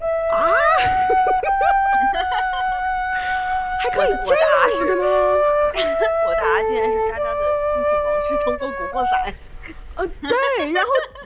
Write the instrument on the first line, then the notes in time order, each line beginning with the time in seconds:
flute
0.00 E5
0.69 F#5
1.44 G5
2.13 F#5
4.29 C#5
5.00 D5
5.74 E5
6.41 A4
7.16 D5
8.58 C#5
8.92 F#5